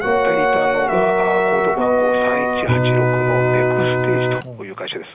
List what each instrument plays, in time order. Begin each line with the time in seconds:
0.00 tuba A#3, trombone F#4, horn C#5, trumpet F#5
0.88 tuba F#3, horn A#4, trumpet E5
1.76 tuba B3, horn B4, trumpet D#5
2.66 tuba B2, trombone D#4, horn F#4, trumpet B4